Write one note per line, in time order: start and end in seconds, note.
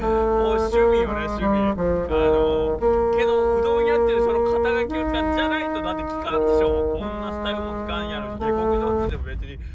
0.00 0.70 A3
0.70 1.05 A#3
1.05 1.40 G#3
1.40 1.75 G3
1.76 2.08 F3
2.08 2.77 D#3
2.80 4.88 A#3
4.88 6.27 D#4
6.29 6.99 D#3
6.99 8.38 G#3
8.39 9.09 A3